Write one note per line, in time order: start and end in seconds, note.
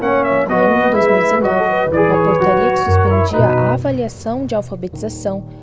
0.00 0.48 A#3
0.00 0.48 C#4
0.00 0.48 C#5
0.00 0.23 F#5
0.23 0.47 E5
0.48 0.95 B3
0.48 0.93 F#4
0.48 1.55 B4
0.48 0.94 D#5
0.93 1.43 G#3
0.93 1.40 E4
0.93 1.42 E5
1.40 1.89 F#3
1.40 1.88 F#4
1.40 1.91 D#5
1.57 1.69 A4
1.69 2.86 B4
1.89 2.37 E3
1.89 2.40 G#4
1.89 2.13 D5
2.13 3.32 C#5
2.39 2.86 F#3
2.39 3.09 F#4
2.86 3.33 F#2
2.86 3.33 A#4
3.09 3.31 E4
3.31 3.78 D#4
3.31 3.80 F#4
3.31 3.80 B4
3.37 3.85 B2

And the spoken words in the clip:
Ainda em 2019, uma portaria que suspendia a avaliação de alfabetização